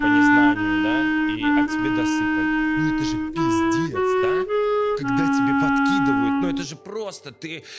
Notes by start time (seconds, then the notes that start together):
0.00 D4
0.54 D#4
1.39 D4
1.66 D#4
3.33 E4
3.91 F#4
4.45 G#4
4.99 C#4